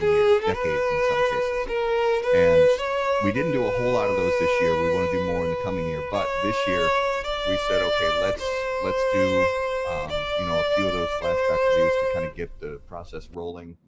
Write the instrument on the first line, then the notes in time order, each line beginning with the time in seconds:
violin
0.00 G#4
0.41 A4
0.54 B4
1.68 A#4
2.22 B4
2.78 C#5
3.33 B4
6.14 C#5
7.24 D5
8.39 C5
10.09 D5
11.21 C5